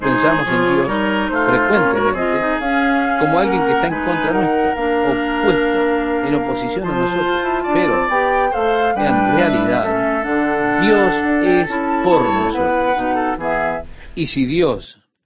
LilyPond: <<
  \new Staff \with { instrumentName = "flute" } { \time 4/4 \tempo 4 = 139 c''4 cis''2 c''4 | cis''4 dis''4 f''2 | fis''4 gis''4 fis''4 f''4~ | f''2.~ f''8. a''16~ |
a''2~ a''8. g''4 f''16~ | f''8. g''4 e''2 fis''16~ | fis''2~ fis''8 g''8 a''4~ | a''4 fis''2 e''4 | }
  \new Staff \with { instrumentName = "oboe" } { \time 4/4 gis'2 ais'4 f'4~ | f'8 ais'8 gis'2. | ais'4 b'4 ais'2~ | ais'2.~ ais'8. c''16~ |
c''4.~ c''16 d''2 c''16~ | c''8. b'2 a'4~ a'16~ | a'1 | cis''4 b'4. a'8 gis'4 | }
  \new Staff \with { instrumentName = "clarinet" } { \time 4/4 dis'4 f'4 dis'2 | cis'8 fis'8 f'8 dis'8 cis'2~ | cis'4 dis'2 d'4~ | d'2.~ d'8. f'16~ |
f'2~ f'8. g'4 a'16~ | a'8. d'2 cis'4 d'16~ | d'2. e'4~ | e'2 dis'4 b4 | }
  \new Staff \with { instrumentName = "bassoon" } { \time 4/4 gis4 f4 g4 a4 | ais4 c'4 cis'2 | ais4 gis4 dis4 ais4~ | ais2.~ ais8. f16~ |
f8. f'8 e'8 d'8 c'8 b4 a16~ | a8. g2 a4 d16~ | d2 d'4 cis'4 | b8 a8 b4 b,4 e4 | }
>>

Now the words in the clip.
Pensamos en Dios frecuentemente como alguien que está en contra nuestra, opuesto, en oposición a nosotros. Pero, en realidad, Dios es por nosotros. Y si Dios